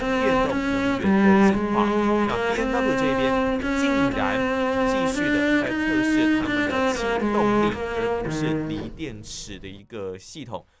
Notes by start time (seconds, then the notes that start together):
0.00 C4
0.49 C#4
1.03 G3
1.53 G#3
2.29 A#3
2.56 C4
3.62 C#4
4.12 C4
5.14 D4
5.67 D#4
6.46 D4
6.70 C4
6.95 A#3
7.20 G#3
7.73 A#3
8.25 D#3